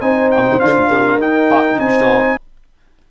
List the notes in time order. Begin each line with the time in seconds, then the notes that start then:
0.00 C4 D#4 C5 G#5
0.31 G5
0.59 D4 F4 F5
0.88 A#4
1.17 D#4 G5
1.78 C4 C5 G#5